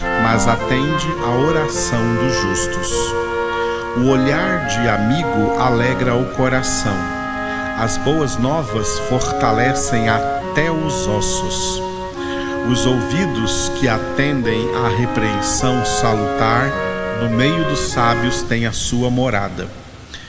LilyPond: <<
  \new Staff \with { instrumentName = "flute" } { \time 4/4 \tempo 4 = 104 f''4 c''4 cis''4 c''4~ | c''4 cis''2 dis''4 | f''2 dis''2~ | dis''2.~ dis''8 e''8 |
fis''4 f''4 ais''2~ | ais''4 gis''2.~ | gis''4 ais''4 gis''4 fis''4 | f''8 dis''2~ dis''8 cis''4 | }
  \new Staff \with { instrumentName = "oboe" } { \time 4/4 a'8 ais'8 c''4 ais'4 a'4~ | a'4 ais'2 gis'4~ | gis'4 ais'2 gis'4~ | gis'2. c''4 |
cis''1~ | cis''1~ | cis''2 dis''4 c''4 | cis''2 c''4 gis'4 | }
  \new Staff \with { instrumentName = "clarinet" } { \time 4/4 c'4 f'2.~ | f'2. dis'4 | cis'2. c'4~ | c'2. gis'4~ |
gis'2 fis'2~ | fis'4 f'2.~ | f'4 fis'4 dis'4 gis'4~ | gis'4 ais'4 gis'8 fis'8 f'4 | }
  \new Staff \with { instrumentName = "bassoon" } { \time 4/4 f8 g8 a8 f8 ais4 f4~ | f4 ais2 c'4 | cis'4 ais4 fis4 gis4~ | gis1 |
cis'4 cis4 fis2~ | fis4 cis'2. | c'4 ais4 c'4 gis4 | cis'4 fis4 gis4 cis4 | }
>>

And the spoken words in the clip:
mas atende à oração dos justos. O olhar de amigo alegra o coração. As boas novas fortalecem até os ossos. Os ouvidos que atendem à repreensão salutar, no meio dos sábios tem a sua morada.